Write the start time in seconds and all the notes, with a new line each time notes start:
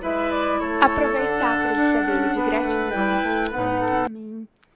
0.00 G#3 E4 B4 E5
0.31 D5
0.59 A3 A4 C#5
1.16 D3 D4 F#5
1.75 D4
2.05 C#4
2.34 B3 B4
2.62 A3
2.90 G3 E4 G5
3.23 A3
3.51 B3 D#4 F#5
3.81 A4